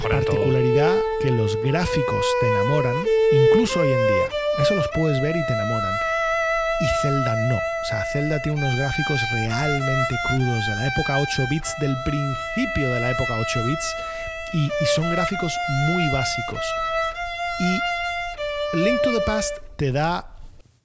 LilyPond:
\new Staff \with { instrumentName = "violin" } { \time 4/4 \tempo 4 = 98 a'2. b'4~ | b'4 a'4 c''4 d''4 | e''1~ | e''2 g''4. f''8 |
e''8 f''8 g''2 e''4~ | e''1 | d''8 e''8 f''2 e''4 | f''2 d''2 | }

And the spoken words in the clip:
particularidad que los gráficos te enamoran, incluso hoy en día. Eso los puedes ver y te enamoran. Y Zelda no. O sea, Zelda tiene unos gráficos realmente crudos de la época 8 bits, del principio de la época 8 bits, y, y son gráficos muy básicos. Y Link to the Past te da